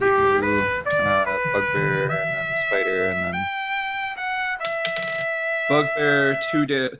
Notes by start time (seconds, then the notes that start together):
0.01 G4
0.41 B4
0.85 D5
1.25 B4
2.08 E5
3.33 G5
4.16 F#5
4.59 E5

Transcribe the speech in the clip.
do uh, bugbear and then spider and then Bugbear two da-